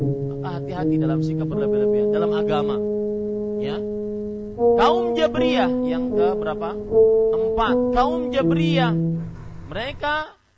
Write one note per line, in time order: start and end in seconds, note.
0.00 0.77 C#3
0.77 1.52 D#3
1.52 4.57 G#3
4.57 5.34 A#3
5.35 6.10 B3
6.10 6.87 G#3
6.91 7.66 A3
7.66 8.39 B3
8.39 9.16 E3